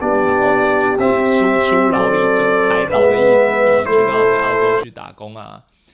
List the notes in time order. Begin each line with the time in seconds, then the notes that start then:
0.00 B3 D4 G4 D5
0.98 C4 E5
1.92 F#3 A4 D5
2.86 B3 B4 E5
2.93 G#3
3.84 A3 E4 A4 C5